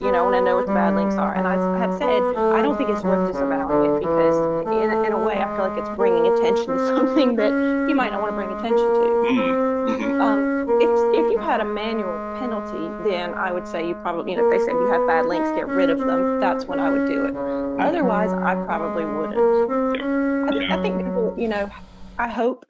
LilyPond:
\new Staff \with { instrumentName = "bassoon" } { \time 4/4 \tempo 4 = 90 b4 g4 fis4 b8 a8 | gis8 fis8 cis8 d8 e4 a4 | gis4 ais4 c'4 cis'4 | gis4 ais4 c'4 cis'4 |
ais4 gis2.~ | gis4. ais8 b4 dis'8 cis'8 | c'4 cis'4 cis4 fis4 | gis4 ais8 c'8 cis'4 fis4 | }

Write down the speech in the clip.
you know, I want to know what the bad links are. And I have said, I don't think it's worth disavowing it because, in, in a way, I feel like it's bringing attention to something that you might not want to bring attention to. Mm-hmm. Um, if if you had a manual penalty, then I would say you probably, you know, if they said you have bad links, get rid of them. That's when I would do it. Mm. Otherwise, I probably wouldn't. Yep. I, yeah. I think Google, you know, I hope